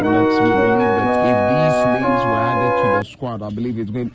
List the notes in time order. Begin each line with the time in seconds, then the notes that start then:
0.00 D#4 F#4 A#4 F#5
0.54 C#4
0.79 G#5
1.02 B3 D#5
2.01 C#4 F4 C#5
2.53 B4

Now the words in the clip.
That we believe that if these names were added to the squad, I believe going